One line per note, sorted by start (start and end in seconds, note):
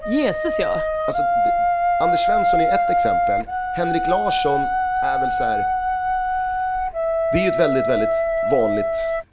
0.00 1.12 D#5
1.12 3.42 F5
3.45 6.91 F#5
6.92 9.23 E5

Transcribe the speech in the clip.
Jesus ja. alltså, det, Anders Svensson är ett exempel. Henrik Larsson är väl så här. Det är ju ett väldigt, väldigt vanligt